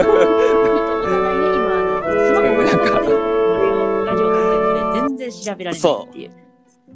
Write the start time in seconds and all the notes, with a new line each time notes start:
0.00 A3 E4 A4 C#5
1.03 F#3 F#4 D5
2.01 G#3 E4 B4 E5
2.53 D5
3.04 A3 A4 C#5
3.56 G3
4.06 F#3 A3 D5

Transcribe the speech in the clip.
っとお互いね、今、あの、 スマホを使ってる、これを、ラジオを撮ってるので、全然調べられないっていう。